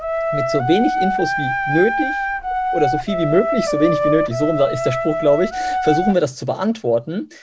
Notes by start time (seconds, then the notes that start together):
0.00 E5
0.59 F#5
1.17 G5
2.40 F#5
3.07 E5
3.66 D5
4.29 E5
5.50 F#5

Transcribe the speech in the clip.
mit so wenig Infos wie nötig oder so viel wie möglich, so wenig wie nötig, so ist der Spruch, glaube ich, versuchen wir das zu beantworten.